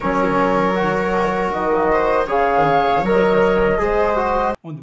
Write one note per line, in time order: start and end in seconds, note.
0.00 1.54 F#3
0.00 0.74 C#4
0.00 1.89 A#4
0.00 1.50 C#5
0.74 2.26 F#4
1.51 2.26 D#3
1.51 2.27 D#5
1.91 2.27 C5
2.26 3.02 C#3
2.26 3.03 G#4
2.26 3.78 C#5
2.26 3.06 F5
3.03 3.79 F#3
3.03 3.78 A#4
3.03 4.55 D#5
3.78 4.55 G#3
3.78 4.16 G#4
3.78 4.55 C5
4.16 4.54 F#4